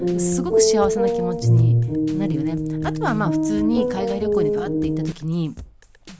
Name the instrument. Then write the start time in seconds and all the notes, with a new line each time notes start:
tuba
0.00 F3
0.50 A3
0.96 A#3
1.42 A#2
1.87 D#3
3.24 D#4
3.75 B3
3.97 A#3
4.20 G#3
4.65 D#3